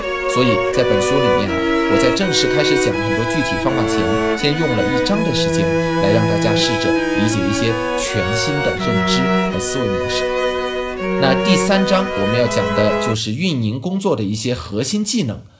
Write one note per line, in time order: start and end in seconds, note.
0.00 0.73 A#3
0.00 1.46 F#4
0.00 0.73 C#5
0.00 0.72 C#5
0.72 1.46 B3
0.72 1.45 B4
0.72 1.46 D5
1.45 2.19 C#4
1.45 2.19 E4
1.45 2.18 A#4
1.45 2.18 E5
2.18 2.92 D#4
2.18 2.92 F#4
2.18 3.65 B4
2.18 2.92 F#5
2.92 4.38 E4
2.92 3.67 E4
2.92 3.65 G#5
3.67 4.39 A3
3.67 4.39 C#5
3.67 5.13 F#5
4.39 5.12 B3
4.39 5.10 D#4
4.39 7.31 B4
5.10 6.59 E3
5.10 8.03 E4
5.10 8.06 G#5
6.61 6.95 E4
6.95 7.30 D#4
7.30 7.67 C#4
7.30 8.77 C#5
7.67 8.03 B3
8.03 8.76 A#3
8.03 12.44 F#4
8.03 8.79 F#5
8.77 9.50 F#3
8.77 9.51 A#4
8.77 9.49 E5
9.49 10.99 B3
9.49 10.97 B4
9.49 10.96 D#5
10.96 11.71 F#3
10.96 11.68 A#4
10.96 11.69 C#5
11.68 12.08 B3
11.68 13.14 B4
11.68 12.44 D#5
12.08 12.27 A#3
12.29 12.42 B3
12.42 13.14 G#3
12.42 13.14 G#4
12.42 13.14 E5